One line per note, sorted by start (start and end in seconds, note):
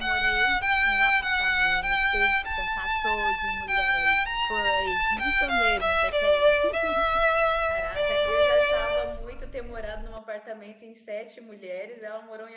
0.00 0.61 F#5
0.61 1.22 G5
1.22 1.82 F#5
1.82 2.43 G5
2.44 3.67 A5
3.67 4.25 G5
4.25 4.86 A#5
4.87 5.17 A5
5.18 5.48 G5
5.48 5.79 F5
5.80 6.11 E5
6.11 6.72 D5
6.72 7.95 E5
7.95 9.17 D5